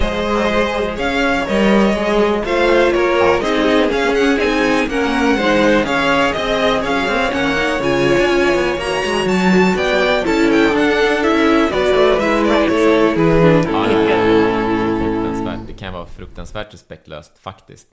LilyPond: <<
  \new Staff \with { instrumentName = "violin" } { \time 4/4 \tempo 4 = 123 dis''2 f''4 dis''4~ | dis''4 f''4 cis''4 dis''4 | f''8 fis''8 gis''4 fis''2 | f''4 dis''4 f''4 fis''4 |
gis''2 ais''4 a''4 | g''4 a''8 g''8 fis''4 e''4 | d''4 e''8 d''8 cis''4 b'4 | a'1 | }
  \new Staff \with { instrumentName = "violin" } { \time 4/4 c''2 cis''2~ | cis''4 c''4 ais'4 gis'4~ | gis'2 ais'4 c''4 | cis''4 dis''4 cis''2~ |
cis''1 | d''4 a'2. | b'2 a'4 gis'4 | e'1 | }
  \new Staff \with { instrumentName = "viola" } { \time 4/4 gis'2. ais'4 | gis'4 f'2 dis'4 | cis'4 dis'4 cis'4 dis'4 | gis'2. cis'8 dis'8 |
f'2 fis'2~ | fis'4 e'4 d'4 e'4 | fis'4 e'2~ e'8 d'8 | cis'1 | }
  \new Staff \with { instrumentName = "cello" } { \time 4/4 gis2 cis'4 g4 | gis4 a4 ais4 c'4 | cis'4 c'4 ais4 gis4 | cis'4 c'4 cis'8 c'8 ais4 |
cis8. d'16 cis'8 b8 ais8 gis8 fis4 | b4 cis'4 d'4~ d'16 cis'8. | b8 a8 gis4 a4 e4 | a,1 | }
>>